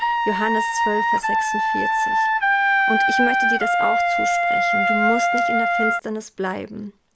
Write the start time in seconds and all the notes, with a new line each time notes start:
0.00 A#5
1.22 A5
2.41 G5
3.60 F5